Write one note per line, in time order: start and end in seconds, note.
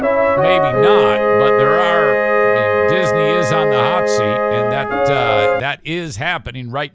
0.00 0.72 C#4
0.00 0.36 E4
0.00 0.71 C#5
0.00 0.38 E5
0.36 0.73 F#4
0.36 4.89 D#5
0.71 4.89 G#3
0.71 5.60 G#4
0.71 4.87 C5
4.89 5.60 C#4
4.89 5.25 C#5
4.89 5.60 F5
5.26 5.60 C5